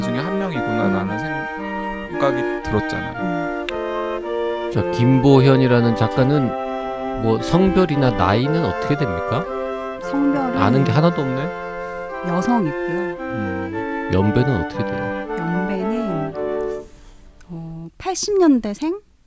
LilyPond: <<
  \new Staff \with { instrumentName = "clarinet" } { \time 4/4 \tempo 4 = 114 dis''4 f''4 g''4 ais''4 | gis''4 g''4 f''4 dis''4 | d''4 c''4 d''2 | e''2 d''8 c''8 d''4 |
f''2 e''4 f''4~ | f''2. g''4 | a''4 g''4 a''4 fis''4 | g''4 fis''4 e''4 d''4 | }
  \new Staff \with { instrumentName = "flute" } { \time 4/4 ais'1~ | ais'2. c''4 | ais'4 a'4 ais'4 g'4~ | g'1 |
c''4 d''4 c''2~ | c''1~ | c''4. ais'8 a'2 | b'4 a'4. g'8 fis'4 | }
  \new Staff \with { instrumentName = "viola" } { \time 4/4 g'4 f'4 dis'2 | f'4 dis'4 f'2~ | f'2. d'4 | c'2 e'4 d'4 |
a'4 g'2 a'4~ | a'2. g'4 | f'4 e'2 d'4~ | d'2 cis'4 a4 | }
  \new Staff \with { instrumentName = "bassoon" } { \time 4/4 dis'4 d'4 dis'4 g4 | d'4 dis'4 d'4 a4 | ais4 f4 ais4 b4 | c'4 c4 c'4 b4 |
a4 b4 c'4 f4~ | f2. e'4 | f'4 c'4 cis'4 d'4 | g4 a8 g8 a8 g,8 d4 | }
>>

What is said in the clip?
중에 한 명이구나라는 음. 생각이 들었잖아요. 음. 자 김보현이라는 작가는 뭐 성별이나 나이는 어떻게 됩니까? 성별은 아는 게 하나도 없네. 여성이고요. 음. 연배는 어떻게 돼요? 연배는 어, 80년대생